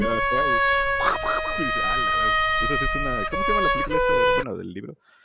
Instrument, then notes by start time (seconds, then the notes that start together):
oboe
0.00 C#5
1.12 D#5
3.30 C#5
3.89 B4